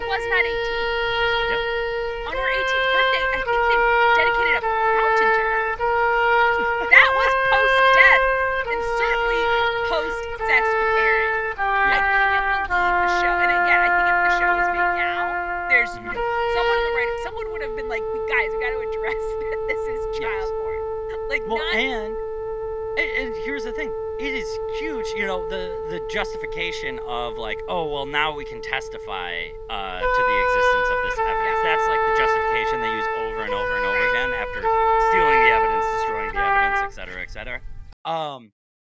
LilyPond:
\new Staff \with { instrumentName = "oboe" } { \time 4/4 \tempo 4 = 52 ais'2 c''4 ais'4 | a'4 ais'4 c''4. ais'8~ | ais'4 a'4 g'4 f'4~ | f'2 ais'4 a'4~ |
a'1~ | a'1~ | a'2 b'4 a'4~ | a'4 b'4 a'4. g'8 | }